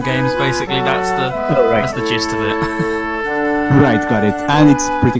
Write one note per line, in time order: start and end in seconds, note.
0.00 0.65 B3
0.00 0.33 D#4
0.00 0.65 B4
0.00 0.66 G#5
0.33 0.65 F4
0.65 1.30 F#3
0.65 1.31 F#4
0.65 1.29 A4
0.65 1.31 F#5
1.29 1.94 G#3
1.29 1.94 B3
1.29 1.91 B4
1.29 1.92 E5
1.91 3.24 A3
1.91 3.23 E4
1.91 4.49 A4
1.91 3.21 C#5
3.23 3.87 D3
3.23 5.16 D4
3.23 4.52 F#5
3.87 4.51 D4
4.51 5.16 B3
4.51 5.15 B4
4.51 5.16 G#5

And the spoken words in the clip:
games. Basically, that's the Oh, right. that's the gist of it. Right, got it. And it's pretty